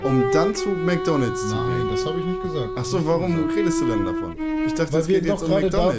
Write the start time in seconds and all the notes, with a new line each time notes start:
0.00 G4
0.56 F#4
3.27 E4
4.35 D#4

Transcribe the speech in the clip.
um dann zu McDonalds zu Nein, gehen. das habe ich nicht gesagt. Ach so, Das warum gesagt. redest du dann davon? Ich dachte, Weil es wir geht doch jetzt um gerade da McDonalds.